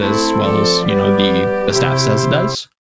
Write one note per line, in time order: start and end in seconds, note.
0.00 0.43 A3
0.00 0.86 C4
0.00 0.43 E4
0.00 0.42 A4
0.42 0.85 F3
0.42 0.86 A4
0.42 1.70 D5
0.85 1.71 G3
0.85 1.72 B3
0.85 2.55 G4
1.71 2.55 C3
1.71 2.55 E4
1.71 2.55 C5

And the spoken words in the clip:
as well as you know the the staff says it does,